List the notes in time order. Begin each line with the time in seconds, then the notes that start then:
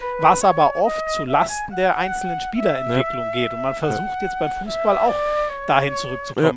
0.00 B4
0.41 C#5
0.84 D#5
1.27 E5
1.47 G#5
1.70 F#5
2.54 E5
3.80 F#5
4.65 E5
5.07 D5
5.48 C#5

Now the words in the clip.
was aber oft zu Lasten der einzelnen Spielerentwicklung geht. Und man versucht jetzt beim Fußball auch dahin zurückzukommen.